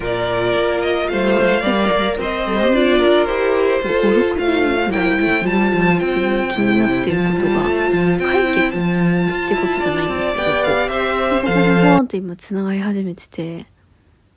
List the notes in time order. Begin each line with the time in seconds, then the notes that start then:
0.00 A#2 F4 A#4 D5
0.53 A#3
0.81 D#5
1.08 A3 C5 F5
1.60 G3 A#4 D5
1.91 A#3
2.17 C4 C5 D#5
2.45 A4
2.61 G4
2.73 D4 F4 D5
2.98 A#4
3.25 E4 G4 C5
3.81 F4 A4
4.38 A3 C5 F5
4.90 A#3 E4 G5
5.20 A3
5.41 G3 F4 A5
5.73 F3
5.99 C4 G5
6.54 C3 E4
7.08 F3 F4 A5
7.37 G3
7.64 A3
7.92 F3
8.19 C4 G5
8.45 E4
8.71 F3 F4 A5
9.29 F4
9.53 E4
9.80 D4 D5
10.08 C4
10.36 B3 G4 G5
10.63 F5
10.88 C4 C5 E5
11.45 F3 A4 F5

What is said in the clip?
な下手したら本当何年 56年来のいろんな自分の気になってることが 解決ってことじゃないんですけどこうポンポンポンポンポンって今つながり始めてて